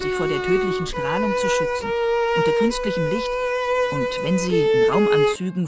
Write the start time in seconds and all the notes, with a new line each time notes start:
0.00 F#4
0.92 B4
1.81 A#4
2.69 B4
4.50 A4
4.91 G#4